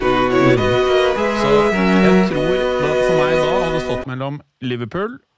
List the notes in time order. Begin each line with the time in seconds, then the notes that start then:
0.00 B2 D#4 F#4 B4
0.30 E4 C#5
0.56 B3 F#4 B4 D#5
0.86 A#3
1.15 G#3 G#4 E5
1.71 F#3 C#4 A#4
2.02 F#4
2.28 B3 B4 D#5